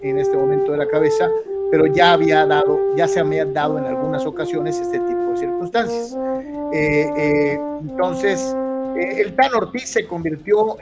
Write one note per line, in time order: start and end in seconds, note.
0.00 0.71 G4
0.73 1.44 A4
1.46 3.59 G4
3.59 4.31 C4
4.32 5.72 F4
5.72 6.08 A#3
6.08 6.43 C4
6.43 7.85 D4
7.85 9.28 C4